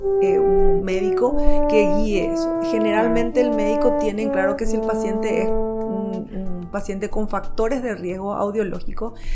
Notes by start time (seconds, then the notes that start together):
0.00 G4
0.87 F#4
1.26 D4
2.09 E4
3.32 D4
4.18 C#4
4.61 A3